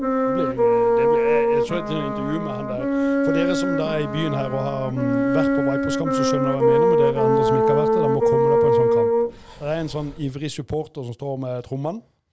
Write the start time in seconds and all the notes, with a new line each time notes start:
0.00 C4
0.56 A#3
1.68 G#3
2.77 C#4
3.84 G#3
4.93 C#4
6.03 C4
6.59 A#3
7.14 A3
8.19 A#3